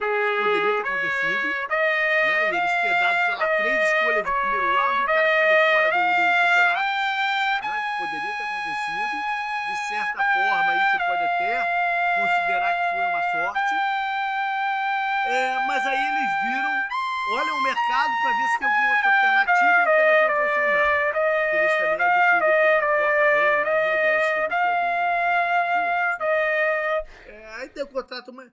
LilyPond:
\new Staff \with { instrumentName = "trumpet" } { \time 4/4 \tempo 4 = 71 gis'4 cis''4 dis''4 f''4 | dis''4 cis''4 dis''4 f''4 | g''4 gis''2. | g''4 f''2. |
g''1 | c'''4 ais''4 gis''8 g''8 f''8 dis''8 | d''4 dis''4 f''8 dis''8 d''4 | dis''4 f''2 dis''4 | }